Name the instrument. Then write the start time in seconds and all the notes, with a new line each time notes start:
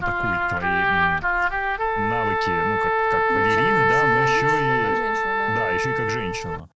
oboe
0.00 F4
0.61 G4
1.22 F4
1.49 G4
1.78 A4